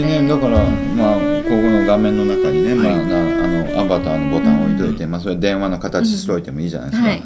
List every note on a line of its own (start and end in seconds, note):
0.00 0.97 C#4
0.97 1.43 D4
1.43 1.92 E4
1.94 2.91 F#4
2.91 3.65 E4
3.66 3.91 D4
3.93 4.91 C#4